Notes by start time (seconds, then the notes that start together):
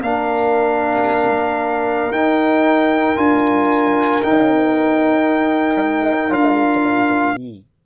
0.00 A#3 D4 A#4 F5
2.10 D#4 G5
3.16 D4 F4 G#5
4.22 D#4 G5
6.30 D4 F4 F5